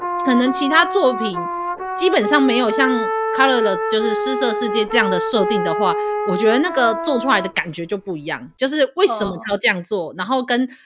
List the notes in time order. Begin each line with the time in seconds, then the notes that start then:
0.00 F4
0.44 F#4
1.33 F4
1.78 F#4
2.21 G#4
2.66 A4
3.99 G#4
4.89 A4
5.33 G#4
6.64 E4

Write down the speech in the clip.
可能其他作品。基本上没有像 Colorless 就是失色世界这样的设定的话，我觉得那个做出来的感觉就不一样。就是为什么他要这样做，哦、然后跟